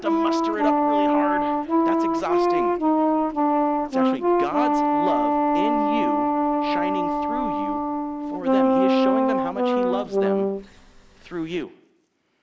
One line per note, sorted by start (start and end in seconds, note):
0.00 0.55 E4
0.55 1.65 D4
1.65 2.21 E4
2.23 2.77 F4
2.77 3.32 D#4
3.32 3.88 D4
3.90 4.18 C4
4.19 4.47 F4
4.48 8.41 D4
8.41 9.53 C4
9.53 10.06 B3
10.06 10.62 G3